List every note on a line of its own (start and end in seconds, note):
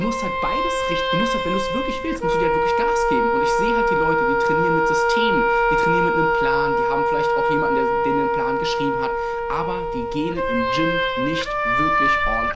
0.00 2.18 C5
2.21 10.35 A#4
10.35 11.44 C5
11.44 12.54 D5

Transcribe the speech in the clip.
musst halt beides richten. Du musst halt, wenn du es wirklich willst, musst du dir halt wirklich Gas geben. Und ich sehe halt die Leute, die trainieren mit Systemen, die trainieren mit einem Plan, die haben vielleicht auch jemanden, der den den Plan geschrieben hat, aber die gehen im Gym nicht wirklich all